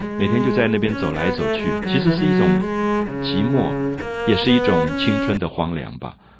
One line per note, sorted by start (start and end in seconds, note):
0.00 0.88 G#3
0.92 1.14 C#4
1.16 1.38 B3
1.38 1.59 A3
1.59 1.82 G#3
1.85 2.05 F#3
2.05 2.17 E3
2.17 2.61 F#3
2.61 3.06 G#3
3.07 3.98 C#3
4.01 4.46 A#3
4.46 4.87 B3
4.87 5.33 C#4